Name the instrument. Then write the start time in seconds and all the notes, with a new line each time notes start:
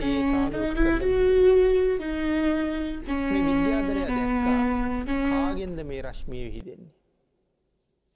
viola
0.00 C#4
0.51 D#4
0.75 E4
1.00 F#4
1.99 D#4
3.07 C#4
4.07 B3
5.06 C#4